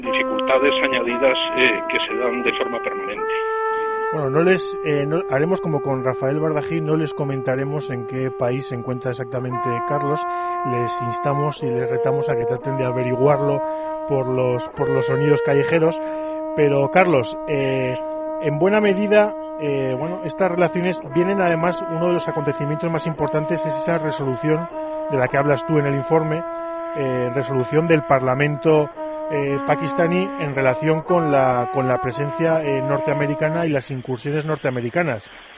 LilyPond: \new Staff \with { instrumentName = "trombone" } { \time 4/4 \tempo 4 = 57 c'4 e'4 g'4 a'4 | g'1~ | g'4 f'2 ais4 | dis'2 ais'4 dis'4~ |
dis'1 | e'2 dis'4 e'8 dis'8 | e'2.~ e'8 dis'8 | cis'4 dis'8 fis'4 e'8 dis'4 | }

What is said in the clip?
dificultades añadidas eh, que se dan de forma permanente. Bueno, no les eh, haremos como con Rafael Bardají, no les comentaremos en qué país se encuentra exactamente Carlos. Les instamos y les retamos a que traten de averiguarlo por los por los sonidos callejeros. Pero Carlos, eh, en buena medida, eh, bueno, estas relaciones vienen además uno de los acontecimientos más importantes es esa resolución de la que hablas tú en el informe, resolución del Parlamento eh, pakistaní en relación con la, con la presencia eh, norteamericana y las incursiones norteamericanas.